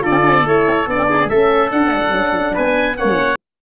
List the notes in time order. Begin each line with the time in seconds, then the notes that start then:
0.00 D3 F4 A4 D5
0.45 A3 E4 C#5
0.87 B3 D4 D5
1.09 G#4
1.28 A3 C#4 A4 E5
1.70 D4 F#5
2.10 C#4
2.53 B3 B4 G#5
2.96 A#3 C#4 C#5 F#5